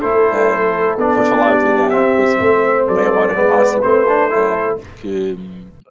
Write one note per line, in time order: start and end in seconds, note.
0.00 0.96 A3
0.00 0.98 E4
0.00 1.43 A4
0.00 0.96 C5
0.96 1.92 B3
0.96 1.90 D4
0.96 1.89 D5
1.44 2.38 G4
1.89 3.33 C4
1.89 2.39 C4
1.89 2.85 E5
2.38 2.87 A3
2.38 2.86 C5
2.86 3.35 F#3
2.86 3.34 A4
2.86 3.81 D5
3.35 3.82 G#3
3.35 3.82 B3
3.35 4.33 B4
3.81 4.79 A3
3.81 4.06 C4
3.81 4.77 C5
4.07 4.30 D4
4.30 4.78 E4
4.30 4.80 A4